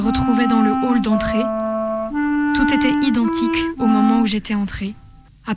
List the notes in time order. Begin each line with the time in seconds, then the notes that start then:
0.00 C4
1.07 A3
2.10 D4
3.20 E4
3.75 C4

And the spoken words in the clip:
retrouvais dans le hall d'entrée. Tout était identique au moment où j'étais entrée, à